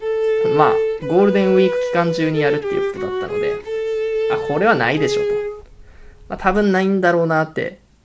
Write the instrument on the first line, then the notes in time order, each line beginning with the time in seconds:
violin
0.00 A4
1.01 B4
2.32 A4
2.62 G4
2.96 F#4
3.28 G#4
3.64 A4
4.94 G#4